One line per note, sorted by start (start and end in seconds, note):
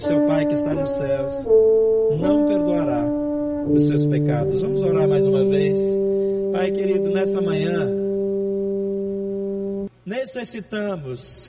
0.02 0.73 D4
0.73 1.45 C#4
1.45 2.18 A3
2.21 3.65 D4
3.65 4.38 D3
4.39 9.87 G3